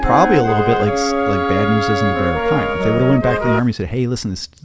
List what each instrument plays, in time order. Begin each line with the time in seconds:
0.00 bassoon C4, clarinet D#4, oboe G#4, flute F#5
0.43 bassoon G#3, clarinet G#4, oboe C5
0.85 bassoon C#4, oboe C#5, flute F5
2.13 bassoon C4
2.33 bassoon A#3, clarinet A#4
2.55 bassoon G#3
2.77 bassoon F#3, flute D#5
3.21 bassoon G#3, clarinet G#4, oboe C5
3.40 clarinet F#4, oboe A#4